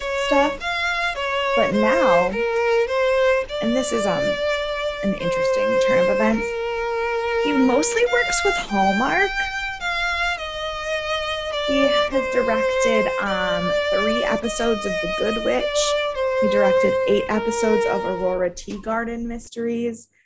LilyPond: \new Staff \with { instrumentName = "violin" } { \time 4/4 \tempo 4 = 104 cis''4 f''4 cis''4 c''4 | ais'4 c''4 d''2~ | d''4 c''2 ais'4~ | ais'2 f''4 g''4~ |
g''4 f''4 dis''2 | d''4 c''2 d''4~ | d''4 dis''2 d''4 | c''2 ais'2 | }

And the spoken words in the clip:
stuff. But now, and this is um an interesting turn of events. He mostly works with Hallmark. He has directed um three episodes of The Good Witch. He directed eight episodes of Aurora Teagarden Mysteries.